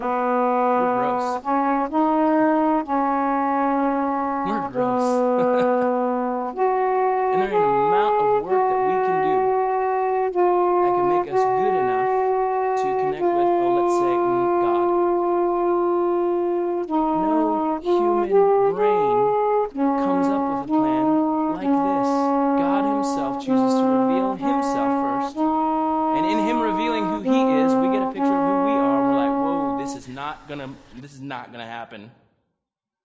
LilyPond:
\new Staff \with { instrumentName = "saxophone" } { \time 4/4 \tempo 4 = 64 b4. cis'8 dis'4 cis'4~ | cis'4 b2 fis'4 | gis'4 fis'2 f'4 | fis'2 f'2~ |
f'2 dis'4 f'8 g'8 | gis'4 cis'4 dis'4 cis'4~ | cis'4 c'4 cis'4 dis'4~ | dis'4 c'4 cis'2 | }